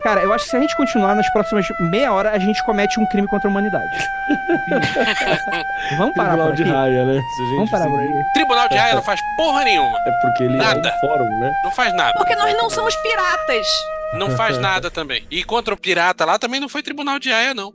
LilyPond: \new Staff \with { instrumentName = "flute" } { \time 4/4 \tempo 4 = 130 d''4 e''4 fis''4 e''4~ | e''4 fis''2 g''4~ | g''1~ | g''2.~ g''8 ais''8~ |
ais''8 gis''4 g''2 gis''8~ | gis''8 g''4 f''4 e''4 f''8~ | f''8 g''4 f''2 dis''8~ | dis''1 | }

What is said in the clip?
Cara, eu acho que se a gente continuar nas próximas meia hora, a gente comete um crime contra a humanidade. Vamos parar Tribunal por de aqui? raia, né? Se a gente Vamos parar por seguir- aí. Tribunal de Raia não faz porra nenhuma. É porque ele Nada. é um fórum, né? Não faz nada. Porque nós não somos piratas. Não faz nada também. E contra o pirata lá também não foi Tribunal de Haia, não.